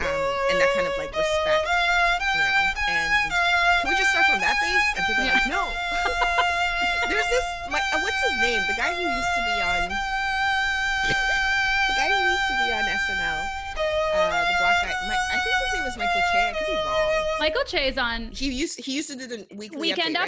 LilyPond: \new Staff \with { instrumentName = "violin" } { \time 4/4 \tempo 4 = 109 cis''2 dis''4 f''4 | g''4 gis''4 f''4 g''4 | gis''4 g''4 f''2~ | f''2 g''2 |
f''2 g''2~ | g''1~ | g''4 dis''4 f''4 fis''4~ | fis''4 f''4 dis''2 | }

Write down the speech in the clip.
Um, and that kind of like respect, you know, and can we just start from that base? And people are Yeah. like, no. There's this my uh, what's his name? The guy who used to be on the guy who used to be on SNL. Uh the black guy. My, I think his name is Michael Che. I could be wrong. Michael Che is on He used he used to do the weekly Weekend update, Up.